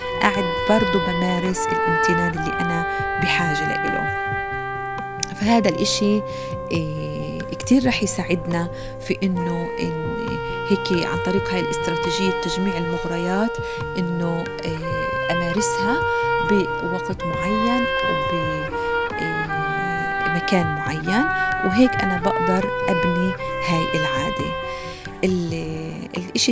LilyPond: \new Staff \with { instrumentName = "oboe" } { \time 4/4 \tempo 4 = 77 b'2 a'4 g'4~ | g'2. c''4~ | c''1 | ais'1~ |
ais'2. c''4 | ais'2 c''2 | ais'8 gis'8 g'2 fis'4 | g'8 a'8 b'4 c''2 | }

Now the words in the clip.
قاعد برضو بمارس الامتنان اللي أنا بحاجة له فهذا الإشي إيه كتير رح يساعدنا في إنه إن هيك عن طريق هاي الاستراتيجية تجميع المغريات إنه إيه أمارسها بوقت معين وب إيه مكان معين. وهيك أنا بقدر أبني هاي العادة. الإشي